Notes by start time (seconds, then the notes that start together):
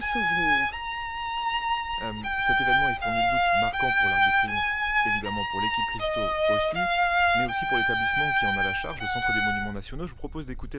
0.00 G#5
0.72 A#5
2.23 G5
3.01 F5
3.72 G5
4.47 G#5
5.24 A#5
5.99 D#5
6.75 F5
7.48 G5
8.99 F#5